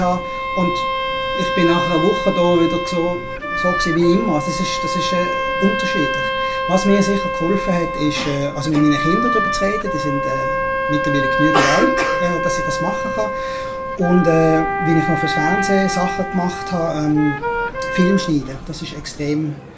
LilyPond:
\new Staff \with { instrumentName = "oboe" } { \time 4/4 \tempo 4 = 105 c''1~ | c''2 d''4 c''4~ | c''1~ | c''2.~ c''16 d''8.~ |
d''4~ d''16 c''2~ c''8.~ | c''1~ | c''8 g'2.~ g'8~ | g'2 gis'8 ais'8 c''4 | }